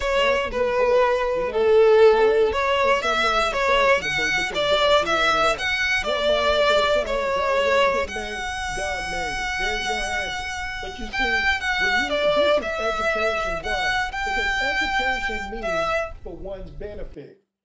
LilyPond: \new Staff \with { instrumentName = "violin" } { \time 4/4 \tempo 4 = 119 cis''4 b'2 a'4~ | a'4 cis''4 e''4 cis''4 | fis''4 d''4 e''4 fis''4 | d''2 cis''2 |
fis''1~ | fis''2 g''4 fis''4 | d''4 e''2 fis''4 | g''2. e''4 | }